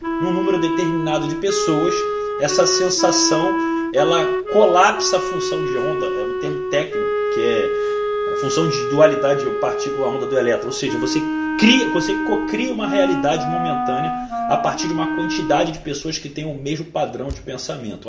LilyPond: \new Staff \with { instrumentName = "clarinet" } { \time 4/4 \tempo 4 = 122 e'2. gis'4~ | gis'4 fis'4 e'2 | fis'4 gis'4 fis'2~ | fis'2 gis'2~ |
gis'1~ | gis'2 dis'2~ | dis'2 cis'4 b4~ | b4 ais4 dis'2 | }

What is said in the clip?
num número determinado de pessoas, essa sensação ela colapsa a função de onda, é um termo técnico que é a função de dualidade partícula-onda do elétron, ou seja, você cria, você cria uma realidade momentânea a partir de uma quantidade de pessoas que têm o mesmo padrão de pensamento.